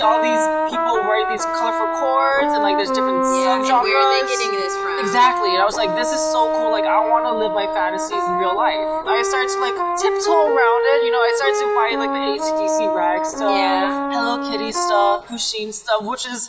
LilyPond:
\new Staff \with { instrumentName = "trombone" } { \time 4/4 \tempo 4 = 126 dis'4. e'8 fis'4 e'4~ | e'4 d'4 c'2 | g'2. f'4 | dis'1~ |
dis'4 f'4 dis'4 g'4~ | g'8 f'8 g'8 gis'8 ais'2 | gis'4 cis'4 dis'2 | cis'2. f'4 | }